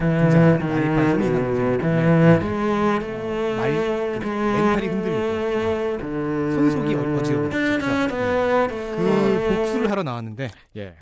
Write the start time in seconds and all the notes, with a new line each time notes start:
0.00 E3
0.60 D#3
1.19 B2
1.82 E3
2.41 G#3
3.01 A3
4.23 G#3
4.78 A3
6.01 D3
7.51 D4
7.80 C#4
8.09 B3
8.69 A3